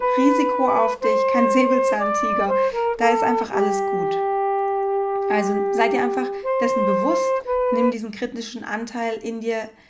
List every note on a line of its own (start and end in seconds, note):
0.00 0.97 B4
1.00 1.98 C5
1.98 2.47 D5
2.47 2.71 C5
2.71 2.96 A#4
2.97 3.46 A4
3.49 6.43 G4
6.43 7.42 C5
7.44 7.94 B4